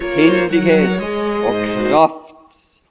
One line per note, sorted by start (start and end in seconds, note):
0.00 0.50 A#3
0.00 0.49 F4
0.00 0.25 A#4
0.00 0.48 C#5
0.25 0.49 C5
0.49 0.99 F#3
0.49 0.99 A#4
0.49 1.49 C#5
0.49 0.99 F#5
0.99 1.46 G#3
0.99 1.75 G#4
0.99 1.98 D#5
1.46 1.96 G#2
1.46 1.98 C5
1.75 1.98 F#4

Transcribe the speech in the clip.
sindighets og krafts